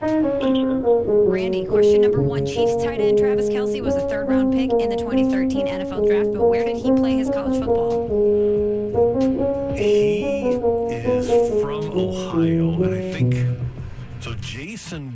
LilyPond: \new Staff \with { instrumentName = "tuba" } { \time 4/4 \tempo 4 = 141 dis'8 cis'8 c'4 ais8 gis8 fis4 | gis4 cis4 ais4 gis4~ | gis4 cis'4 c'4 ais4 | c'4 cis'4 gis4 ais4 |
c'4 cis'8 c'8 ais4 gis4~ | gis4 ais8 c'8 cis'4 gis4 | cis'8 b8 ais4 b8 ais8 gis4 | fis4 e4 fis4 b,4 | }